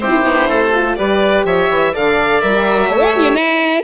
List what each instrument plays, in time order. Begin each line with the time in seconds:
0.00 bassoon C4, horn E4, oboe G4, violin C5
0.23 bassoon B3
0.48 bassoon A3, oboe A4
0.73 horn F4
0.95 bassoon G3, horn G4, oboe B4, violin D5
1.44 bassoon F3, oboe C#5, violin E5
1.69 bassoon E3
1.92 bassoon D3, horn A4, oboe D5, violin F5
2.41 bassoon G3, horn A#4, violin E5
2.87 bassoon A3, horn A4, oboe C#5
3.14 horn G4